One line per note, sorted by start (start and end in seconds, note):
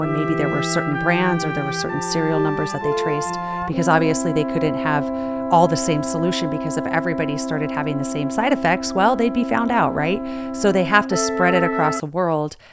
0.00 1.84 E3
0.00 2.79 G4
0.00 12.00 C5
0.00 0.92 E5
0.94 1.86 G5
1.84 2.31 F3
1.84 3.71 A5
2.31 2.77 G3
2.79 3.23 A3
2.79 3.71 F4
3.23 3.69 F3
3.71 12.00 C4
3.71 11.09 E4
3.71 11.09 G5
11.09 12.00 A4
11.09 12.00 E5